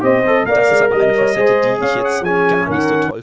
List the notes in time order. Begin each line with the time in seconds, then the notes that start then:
0.00 C4 G4 C5 D#5
0.26 A4
0.45 A#3 A#4 D5 F5
0.68 G#3
0.91 G3 D#5
1.15 C#5
1.35 G#3 G#4 C5
1.79 C#4 C#5 F5
2.04 F#5
2.21 F3 C#4 G#4 G#5
2.66 D#3 A#4 F#5